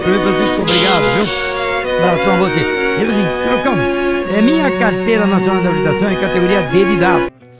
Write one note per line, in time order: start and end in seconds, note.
0.00 0.59 B3
0.00 0.62 D#4
0.00 0.61 F#4
0.00 0.61 D#5
0.59 1.20 G#3
0.59 1.23 G#4
0.59 1.24 B4
0.66 1.24 F5
1.23 1.82 A#3
1.23 3.64 F#4
1.23 1.84 C#5
1.23 1.54 F#5
1.55 1.84 F5
1.82 2.12 B3
1.82 2.44 B4
1.82 2.14 D#5
2.14 2.44 C#4
2.14 2.42 F5
2.42 2.74 D#4
2.42 3.05 A#4
2.42 3.03 F#5
2.74 3.05 C#4
3.03 3.65 B3
3.03 3.68 D#5
3.03 4.24 G#5
3.64 4.24 C#4
3.64 4.25 F4
3.64 5.48 C#5
4.24 6.06 F#3
4.24 6.68 F#4
4.24 6.08 A#5
5.48 6.08 A#4
6.08 6.68 B3
6.08 6.69 D#5
6.08 7.29 G#5
6.68 7.28 C#4
6.68 7.29 F4
6.68 6.99 C#5
6.99 7.29 B4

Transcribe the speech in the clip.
Primeiro, Francisco, obrigado, viu? Abração a você. E ele assim, Trucão, é, minha carteira nacional de habilitação é categoria D de dado.